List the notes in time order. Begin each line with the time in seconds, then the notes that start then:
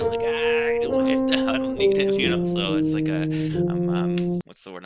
0.00 A#3
0.89 C4
1.77 G3
2.22 F3
2.64 D#3
3.53 F3